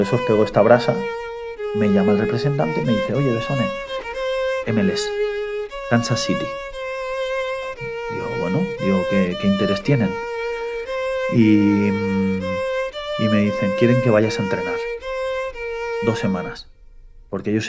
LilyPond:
\new Staff \with { instrumentName = "violin" } { \time 4/4 \tempo 4 = 116 b'4 ais'2 gis'4~ | gis'4 ais'8 c''8 cis''4. c''16 ais'16 | c''4 gis'2 cis''4~ | cis''4 c''2 ais'4~ |
ais'4 c''4 d''4 ais'4~ | ais'4 c''4 ais'2 | c''4 d''4 c''4. ais'8~ | ais'4 c''4 ais'2 | }